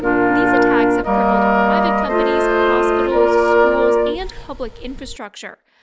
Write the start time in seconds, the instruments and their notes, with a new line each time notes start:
0.00 bassoon A#2, clarinet D4, oboe F4, flute A#4
1.02 bassoon G3, clarinet A#3, oboe A#4, flute D#5
2.06 bassoon A3, clarinet F4, oboe C5
3.09 bassoon A#3, oboe A#4, flute D5